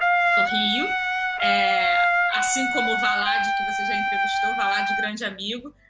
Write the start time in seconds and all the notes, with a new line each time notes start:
0.00 F5
0.46 F#5
1.39 F5
2.31 F#5
3.25 G5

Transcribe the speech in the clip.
do Rio, é, assim como o Valade, que você já entrevistou, Valade, grande amigo.